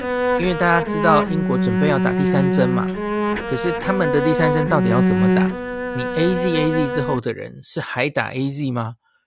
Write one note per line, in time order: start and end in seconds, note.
0.00 0.42 B3
0.44 0.86 A#3
0.86 1.26 G#3
1.26 2.94 F#3
2.94 3.36 G#3
3.39 3.81 A#3
3.83 4.66 B3
4.66 5.49 F#3
5.49 7.18 B3